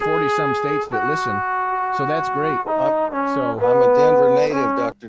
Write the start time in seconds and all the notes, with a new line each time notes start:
0.00 G#4
0.92 F#4
2.66 D#4
3.11 C#4
3.60 B3
4.50 C#4